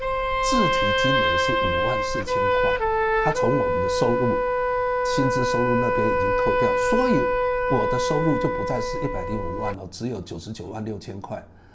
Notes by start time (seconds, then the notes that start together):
0.00 C5
2.27 B4
2.79 A4
3.34 B4